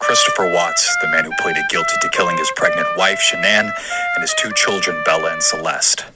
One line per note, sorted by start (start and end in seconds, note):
0.01 0.39 D5
0.39 0.82 E5
0.86 1.29 F5
1.30 1.72 G5
1.73 2.14 E5
2.14 2.57 C5
2.58 2.98 D5
2.98 3.84 E5
3.89 4.27 F5
4.27 4.48 D#5
4.50 5.66 D5